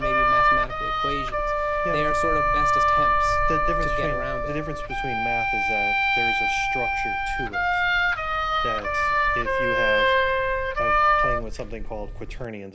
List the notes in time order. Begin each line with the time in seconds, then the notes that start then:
0.00 D5
0.69 D#5
1.31 D5
4.89 G5
7.52 F5
8.16 D#5
8.83 D5
9.45 C5
10.75 D5